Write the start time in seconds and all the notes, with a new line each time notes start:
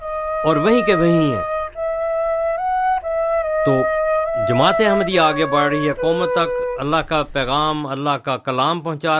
0.00 D#5
1.74 E5
2.57 F#5
3.02 E5
3.43 D#5
4.25 E5
5.10 C#5
5.97 B4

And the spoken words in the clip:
اور وہیں کے وہیں ہیں۔ تو جماعت احمدی آگے بڑھ رہی ہے قومت تک اللہ کا پیغام، اللہ کا کلام پہنچا